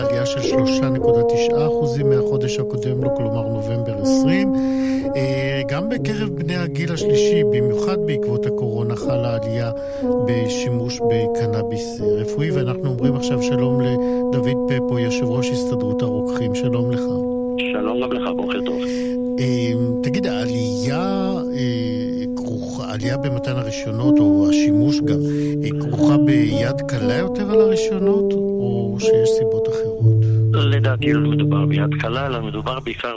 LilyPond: \new Staff \with { instrumentName = "tuba" } { \time 4/4 \tempo 4 = 60 cis'8 c'8 ais4 gis4 cis'4 | c'4 cis'4 cis4 gis4~ | gis4 cis'4 b4 ais4 | gis8 fis8 b2.~ |
b1~ | b2. cis'4 | d'4 d4 d'8 cis'8 b8 a8 | g4 a4 a,4 d4 | }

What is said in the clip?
עלייה של 3.9 אחוזים מהחודש הקודם לו, כלומר נובמבר 20. אה, גם בקרב בני הגיל השלישי, במיוחד בעקבות הקורונה, חלה עלייה בשימוש בקנאביס רפואי, ואנחנו אומרים עכשיו שלום לדוד פפו. יושב ראש הסתדרות הרוקחים, שלום לך. שלום גם לך, בוקר טוב. אמ, תגיד, העלייה אה, כרוכה, עלייה במתן הרישיונות, או השימוש גם, אה, כרוכה ביד קלה יותר על הרישיונות, או שיש סיבות אחרות? לדעתי לא מדובר ביד קלה, אלא מדובר בעיקר